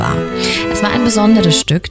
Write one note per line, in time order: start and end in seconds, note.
0.00 0.28 E3
0.00 0.54 B3
0.00 0.30 G#4
0.00 1.62 E5
0.29 0.55 F#3
0.29 0.56 A4
0.54 1.09 G#3
0.54 0.81 E4
0.54 1.10 B4
0.84 1.11 D4
1.10 1.62 A3
1.10 1.62 C4
1.10 1.62 A4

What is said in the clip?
war. Es war ein besonderes Stück,